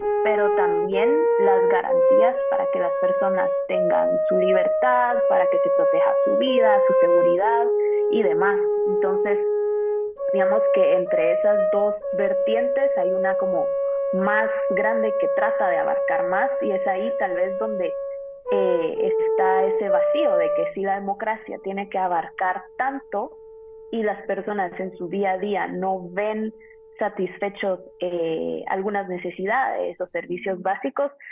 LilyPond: \new Staff \with { instrumentName = "horn" } { \time 4/4 \tempo 4 = 65 gis'4 ais'4 c''8 cis''4. | dis''4. cis''4. c''4 | gis'2. cis''4 | dis''4 cis''2.~ |
cis''1 | b'8 a'4 d''4 a'4.~ | a'1~ | a'1 | }